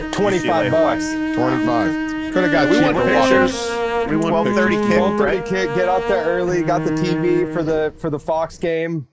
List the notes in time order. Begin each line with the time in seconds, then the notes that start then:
0.00 D#4
2.33 D4
2.97 C4
3.50 A#3
4.10 G#3
5.29 A#3
6.49 D#3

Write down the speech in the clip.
25 UCLA bucks. game? 25. Could have Yeah, got we cheaper want walking. pictures. We want 12:30 kick. Twelve thirty right? kick. Get out there early. Got the TV for the for the Fox game.